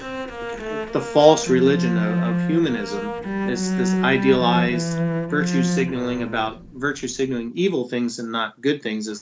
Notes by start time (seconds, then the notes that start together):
0.00 C4
0.28 A#3
0.58 A3
0.87 A#3
1.46 F3
2.64 A#3
3.24 G3
3.53 F#3
4.11 G3
4.39 F3
4.70 E3
5.28 F3
5.89 A#2